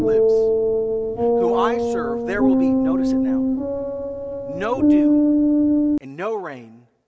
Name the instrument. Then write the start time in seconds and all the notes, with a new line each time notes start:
tuba
0.00 A3
1.16 A#3
2.38 C4
3.56 C#4
4.78 D4